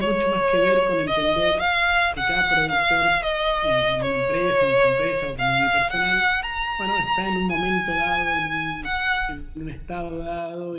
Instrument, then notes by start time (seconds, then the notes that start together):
violin
0.00 C#5
1.07 D#5
1.59 F5
2.16 F#5
2.69 F5
3.22 D#5
4.02 C#5
5.38 F5
5.90 F#5
6.42 A#5
7.49 G#5
8.84 F#5